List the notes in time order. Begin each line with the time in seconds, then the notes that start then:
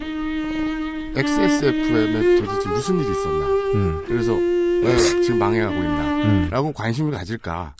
0.00 D#4
1.21 D4
1.61 D#4
2.19 F4
2.46 G4
2.65 G#4
2.83 G4
4.07 F4
5.68 D4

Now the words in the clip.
어, XSFM에 도대체 무슨 일이 있었나? 음. 그래서 왜 지금 망해가고 있나? 음. 라고 관심을 가질까?